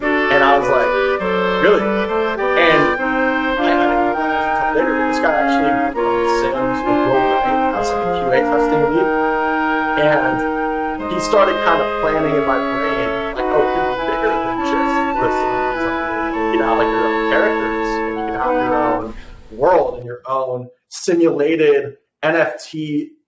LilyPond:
<<
  \new Staff \with { instrumentName = "flute" } { \time 4/4 \tempo 4 = 101 d''1 | g''2 f''4 g''4 | gis''4 f''4 ais''4 gis''4 | g''4 f''2 g''4~ |
g''2~ g''8 dis''4.~ | dis''8 e''2 fis''4 gis''8~ | gis''8 a''2 gis''4 a''8~ | a''2~ a''8 fis''4. | }
  \new Staff \with { instrumentName = "oboe" } { \time 4/4 a'4 b'4 c''4 b'8 c''8 | d''4 c''4. ais'4. | gis'2 cis''4 c''4~ | c''2 ais'2~ |
ais'2~ ais'8 c''4.~ | c''8 cis''2 b'4.~ | b'8 cis''4 b'2 cis''8~ | cis''2. b'8 a'8 | }
  \new Staff \with { instrumentName = "clarinet" } { \time 4/4 fis'4. g'8 a'2 | g'8 f'8 dis'4 f'4 dis'4~ | dis'4 cis'8 dis'8 f'4 dis'8 f'8 | g'8 dis'8 gis'4 d'4 dis'4~ |
dis'2.~ dis'8 gis'8~ | gis'4. a'4 fis'4 e'8~ | e'4. fis'4 e'4.~ | e'2. dis'4 | }
  \new Staff \with { instrumentName = "bassoon" } { \time 4/4 d'8 cis'8 b4 fis4 g8 a8 | b4 c'4 d'4 dis'4 | c'4 cis'4 ais4 c'8 d'8 | dis'8 c'8 gis8 f8 ais4 dis4~ |
dis2~ dis8 gis4.~ | gis8 cis'2 dis'4 e'8~ | e'8 cis'4 dis'4 e'4 a8~ | a2. b4 | }
>>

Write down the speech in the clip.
And I was like, really? And I, I, didn't realize until later, but this guy actually worked on The Sims with Will Wright as like a QA testing lead. And he started kind of planning in my brain, like, oh, it could be bigger than just the celebrities on the moon. You can have like your own characters and you can have your own world and your own simulated NFT